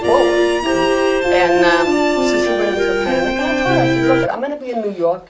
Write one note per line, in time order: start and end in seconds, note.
0.00 0.62 A#3
0.00 0.61 F4
0.00 0.61 D5
0.00 1.20 A#5
0.62 1.22 E4
0.62 1.23 G4
0.62 1.87 C5
1.20 3.35 F4
1.20 1.54 F4
1.20 2.42 A5
1.55 1.85 E4
1.85 2.15 D4
1.85 2.76 D5
2.15 2.45 C4
2.44 2.75 A#3
2.44 4.26 G5
2.75 3.05 G3
2.75 3.05 A#4
3.05 3.65 C4
3.05 3.96 C5
3.38 3.66 D4
3.65 4.26 C3
3.65 4.27 E4
3.99 4.27 A#4